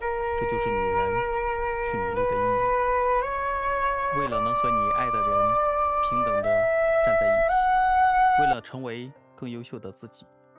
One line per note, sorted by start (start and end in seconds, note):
0.00 2.15 A#4
2.15 3.21 B4
3.21 4.29 C#5
4.30 6.42 D5
6.42 7.49 E5
7.49 8.53 F#5